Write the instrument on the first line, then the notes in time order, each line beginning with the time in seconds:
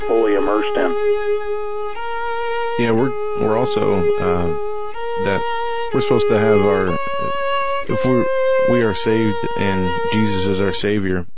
violin
0.00 G#4
1.95 A#4
2.98 G#4
4.94 A#4
5.92 G#4
6.87 C#5
7.88 C5
8.83 A#4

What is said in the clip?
fully immersed in. Yeah, we're we're also uh, that we're supposed to have our if we we are saved and Jesus is our Savior,